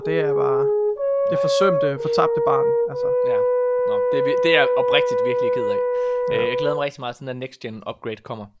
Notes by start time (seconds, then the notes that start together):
0.00 G#4
0.96 C#5
1.96 A#4
2.91 B4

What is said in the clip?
Det er bare... Det forsømte, fortabte barn. Altså, Ja. Nå, det, er, det er jeg oprigtigt virkelig ked af. Ja. Ja. Øh, jeg glæder mig rigtig meget til, når next gen upgrade kommer.